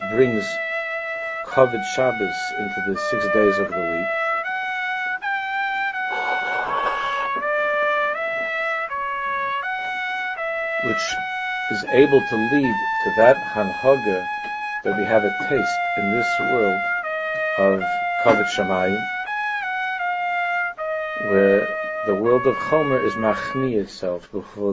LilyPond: \new Staff \with { instrumentName = "trumpet" } { \time 4/4 \tempo 4 = 81 e''2 fis''2 | d''4 e''4 fis''4 g''4 | fis''4 cis''4 d''4 e''4 | cis''4 fis''4 e''4 fis''4 |
gis''4 a''4 gis''2 | fis''4 f''2 dis''4 | f''4 fis''4 gis''8 fis''8 f''4 | dis''2 cis''2 | }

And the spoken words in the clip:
brings kavod Shabbos into the six days of the week which is able to lead to that hanhaga that we have a taste in this world of kavod shamayim, where the world of Chomer is machni itself before